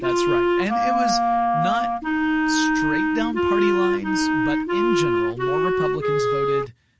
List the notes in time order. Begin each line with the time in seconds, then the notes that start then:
0.00 F4
0.68 A#3
2.02 D#4
3.33 F4
4.01 D#4
4.66 F4
5.37 F#4
5.98 G#4